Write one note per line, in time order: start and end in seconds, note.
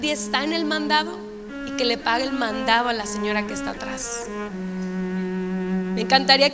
0.02 1.49 G#3
1.49 1.99 C#4
2.02 2.25 D#4
2.25 2.48 C#4
2.48 2.73 C4
2.74 2.99 A#3
2.99 3.49 G#3
3.49 3.74 C#4
3.76 4.01 C4
4.01 4.25 A#3
4.25 4.50 G#3
4.50 6.50 F#3